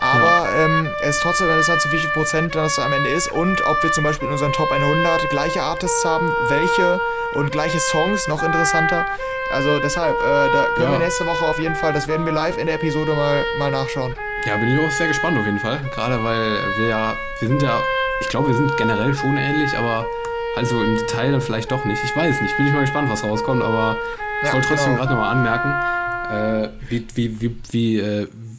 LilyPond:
\new Staff \with { instrumentName = "oboe" } { \time 4/4 \tempo 4 = 72 d''8 cis''8 d''2 cis''4 | d''4 c''2 ais'4~ | ais'4 c''4 g'4 c''4 | ais'4 b'4 g'8 dis'8 ais'4~ |
ais'4 gis'2 cis''4~ | cis''4 c''4 ais'4 gis'4 | ais'2 gis'2 | ais'4 gis'4 f'2 | }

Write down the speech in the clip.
Aber ähm, es ist trotzdem interessant, zu wie viel Prozent das am Ende ist und ob wir zum Beispiel in unseren Top 100 gleiche Artists haben, welche und gleiche Songs, noch interessanter. Also deshalb, äh, da können Ja. wir nächste Woche auf jeden Fall, das werden wir live in der Episode mal, mal nachschauen. Ja, bin ich auch sehr gespannt auf jeden Fall. Gerade weil wir ja, wir sind ja, ich glaube, wir sind generell schon ähnlich, aber halt so im Detail dann vielleicht doch nicht. Ich weiß nicht, bin ich mal gespannt, was rauskommt, aber ich Ja, wollte trotzdem genau. gerade nochmal anmerken, äh, wie, wie, wie, wie, äh,